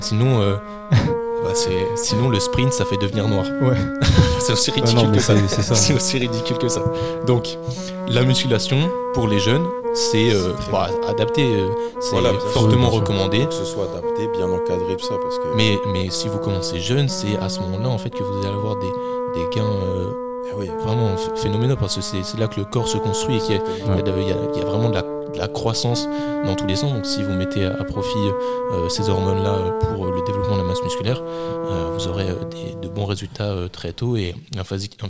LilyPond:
\new Staff \with { instrumentName = "bassoon" } { \time 4/4 \tempo 4 = 58 gis4 ais4 b4 cis'4 | b8 a8 gis8 fis8 e4. fis8~ | fis8 b4 ais8 gis8 ais4 b8~ | b8 e4 ais4 b4 e8~ |
e8 fis4 b2~ b8 | a4 gis4 a4 d4~ | d4 d'4 cis'4 b4 | a4 b4 e2 | }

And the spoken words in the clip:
Sinon, euh, bah, sinon le sprint, ça fait devenir noir. Ouais. c'est aussi Ouais, ridicule non, que ça. C'est aussi ridicule que ça. Donc, la musculation pour les jeunes, c'est euh, bah, adapté. euh, c'est Voilà, fortement sûr. recommandé. Que ce soit adapté, bien encadré, tout ça. Parce que. Mais, mais si vous commencez jeune, c'est à ce moment-là en fait que vous allez avoir des, des gains euh, oui, vraiment ph- phénoménaux parce que c'est là que le corps se construit et qu'il y a, y y vraiment de la, de la croissance dans tous les sens. Donc, si vous mettez à, à profit euh, ces hormones-là pour le développement de la masse musculaire, euh, vous aurez euh, des, de bons résultats euh, très tôt et un physique, un